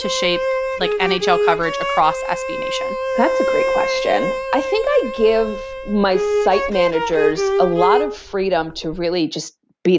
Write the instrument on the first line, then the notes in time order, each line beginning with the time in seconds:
violin
0.00 C5
0.80 G#4
1.00 G4
1.19 G#4
1.62 C#5
2.02 C5
6.11 G#4
6.51 C#5
6.73 C5
6.92 A#4
7.14 G#4
7.35 G4
7.75 G#4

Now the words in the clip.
to shape like NHL coverage across SB Nation? That's a great question. I think I give my site managers a lot of freedom to really just be